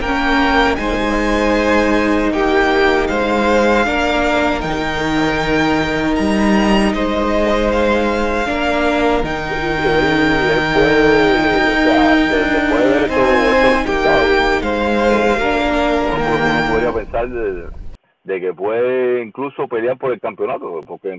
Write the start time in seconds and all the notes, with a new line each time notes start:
0.00 A#3 C#4 A#4 G5
0.75 G#3 D#4 C5 G#5
2.32 A#3 G4 G5
3.07 G#3 C5 F5
3.85 A#3 D4 A#4
4.59 D#3 D#4 G5
6.15 G3 A#5
6.93 G#3 C5 D#5
7.72 F5
8.45 A#3 D4 A#4
9.23 D#3 D#4 G5
11.56 D#4
12.31 D4
13.07 C4 C5 G#5
13.85 A#3 G4 G5
14.61 G#3 C5 F5
15.38 A#3 D4 A#4
16.12 D#3 A#3 G5